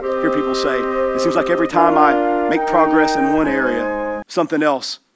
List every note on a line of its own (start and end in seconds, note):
0.00 1.69 C4
0.00 1.69 G4
0.00 1.72 C5
0.00 1.73 D#5
1.71 2.54 D4
1.71 2.55 F4
1.71 3.41 A#4
1.71 2.54 F5
2.54 3.38 D#4
2.54 4.22 D#4
2.54 3.39 G5
3.41 4.22 G#3
3.41 4.22 C5
3.41 4.22 G#5